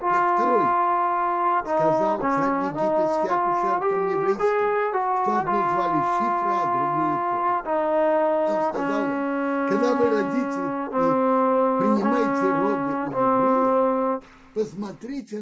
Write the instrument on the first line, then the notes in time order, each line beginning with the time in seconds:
trombone
0.00 F4
1.64 D#4
2.21 C#4
2.74 D#4
3.28 F4
3.81 G4
4.39 G#4
4.93 F#4
5.46 F4
7.65 D#4
8.75 C#4
10.91 C4
12.02 C#4
13.12 C4